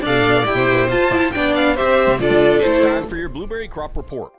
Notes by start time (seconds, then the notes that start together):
0.00 D4 A4 D5 F5
0.44 E4 G4 G5
0.55 C5
0.89 F4 A5
1.11 E4
1.32 B3 D4 D5 G5
1.55 F5
1.74 C4 G4 C5 E5
2.18 D4 F4 A4 D5
2.60 A3 E4 C5